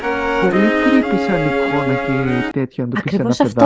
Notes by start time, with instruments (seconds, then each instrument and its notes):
0.00 bassoon A#3, cello C#4, violin A#4, trumpet F#5
0.50 bassoon C4, cello D#4, violin G#4, trumpet D#5
1.00 bassoon C#4, cello C#4, trumpet F5
2.25 cello D#4, trumpet F#5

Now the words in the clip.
Πολύ creepy σαν εικόνα και τέτοιο να το πεις σε ένα Ακριβώς αυτό.